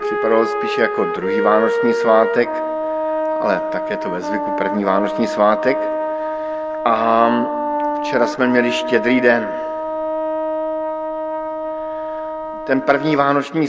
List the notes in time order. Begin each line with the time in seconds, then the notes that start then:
0.00 G#4
1.20 A#4
2.41 D#4
4.21 D4
4.81 D#4
7.18 D4
8.40 D#4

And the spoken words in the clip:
připadalo spíše jako druhý vánoční svátek, ale tak je to ve zvyku první vánoční svátek. A včera jsme měli štědrý den. Ten první vánoční